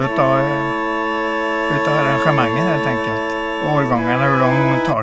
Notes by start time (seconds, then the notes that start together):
0.00 A3 E4 C#5 A5
3.96 E4 B4 G#5
4.45 D#4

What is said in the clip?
utav, utav arrangemangen helt enkelt. Årgångarna, hur de tar